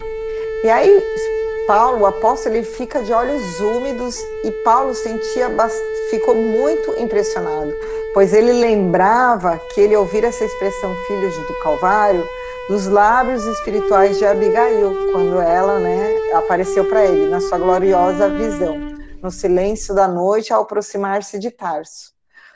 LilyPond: \new Staff \with { instrumentName = "viola" } { \time 4/4 \tempo 4 = 101 a'1~ | a'4 b'2 a'4~ | a'1~ | a'1 |
b'1~ | b'2 c''8 d''8 g'4 | a'4 g'4 a'2 | g'4. fis'8 d'2 | }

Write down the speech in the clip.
E aí, Paulo, o apóstolo, ele fica de olhos úmidos e Paulo sentia ficou muito impressionado, pois ele lembrava que ele ouvira essa expressão filhos do Calvário dos lábios espirituais de Abigail, quando ela, né, apareceu para ele na sua gloriosa visão, no silêncio da noite ao aproximar-se de Tarso.